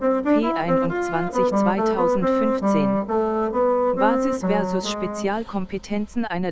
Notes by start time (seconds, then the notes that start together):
0.00 C4
0.24 D4
0.42 E4
0.67 C4
0.88 F4
1.32 B3
1.51 G3
1.76 A3
1.95 B3
2.21 C4
2.60 G3
3.07 A3
3.51 B3
3.95 C4
4.41 F#3
4.82 G#3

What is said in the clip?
P21 2015. Basis versus Spezialkompetenzen einer